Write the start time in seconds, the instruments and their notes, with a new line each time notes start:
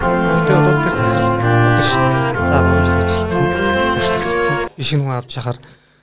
0.00 double bass F3, cello A3, saxophone C4, oboe F4
0.25 double bass E3
0.44 double bass D3, saxophone D4
0.72 saxophone E4
0.92 double bass A2, cello C4, saxophone F4
1.39 double bass A#2, cello D4, oboe G4
1.87 double bass C3, cello C4, saxophone E4
2.11 cello A#3
2.33 double bass F2, cello A3, saxophone C4, oboe F4
3.28 double bass F3, saxophone F4, oboe C5
3.53 double bass G3, cello A#3
3.73 double bass A3, cello C4
3.97 double bass F3, cello A3
4.19 double bass A#3, cello A#3, oboe C#5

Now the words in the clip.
Тэгтээ бол тэр захирал бодно шүү дээ. За 3 жил ажилласан, туршлагацсан. Би шинэ хүн авч яхаар